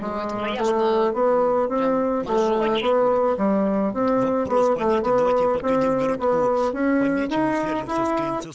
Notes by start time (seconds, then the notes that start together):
0.00 G#3
0.57 A3
1.13 B3
1.68 C4
2.27 A3
2.80 B3
3.37 G3
3.93 C4
4.48 B3
4.78 A3
5.02 B3
5.62 C4
6.19 B3
6.72 C#4
7.29 D#4
7.87 E4